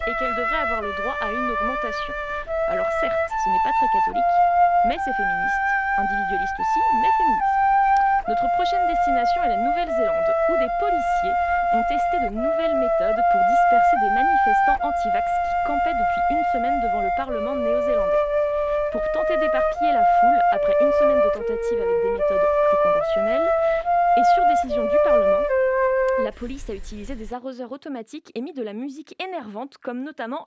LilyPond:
\new Staff \with { instrumentName = "flute" } { \time 4/4 \tempo 4 = 73 e''4 d''2 e''4 | a''4 f''4 g''2 | a''4 g''4 f''2 | e''4 f''2 e''4 |
f''4 g''4 f''2~ | f''4 d''2 dis''4 | f''4 d''4 ais'4 d''4 | e''4 f''4 d''4 c''4 | }